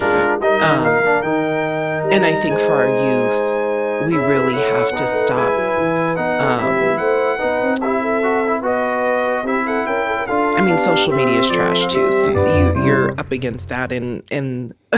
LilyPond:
<<
  \new Staff \with { instrumentName = "trumpet" } { \time 4/4 \tempo 4 = 146 ais'4 dis''4 f''4 g''4~ | g''4 ais''4 gis''2~ | gis''2 e''4 fis''4~ | fis''4 gis''2 fis''4 |
e''4 fis''2 e''4~ | e''4 dis''2 e''8 fis''8 | g''4 f''2 e''4 | d''8 e''16 f''16 e''4 d''4 c''4 | }
  \new Staff \with { instrumentName = "horn" } { \time 4/4 f'4 ais'2.~ | ais'2 c''2~ | c''2 gis'4 cis''4 | b'2.~ b'8 a'8 |
g'4 c''4 b'4 g'8 a'8~ | a'4 b'2 g'8 a'8 | ais'8 a'16 ais'16 a'4 g'2 | a'4 g'4. f'8 e'4 | }
  \new Staff \with { instrumentName = "trombone" } { \time 4/4 d'4 dis'4. d'8 dis'4~ | dis'1~ | dis'2 e'2 | dis'4 e'2 dis'4 |
e'2 dis'4 e'4 | fis'8 e'8 fis'2 e'4~ | e'4 f'4 d'4 c'4~ | c'2 b4 g4 | }
  \new Staff \with { instrumentName = "tuba" } { \time 4/4 gis4 g8 dis8 ais4 dis4~ | dis4 g4 gis2~ | gis2 cis'8 b8 a4 | b8 a8 gis8 fis8 e4 b4 |
c'8 b8 a4 b8 c'4.~ | c'4 b2 c'4 | cis'4 d'4 b4 c'4 | f4 g4 g,8 f,8 c4 | }
>>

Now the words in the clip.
Yeah. Um, and I think for our youth, we really have to stop. Um, I mean, social media is trash too. So Mhm. you you're up against that, and and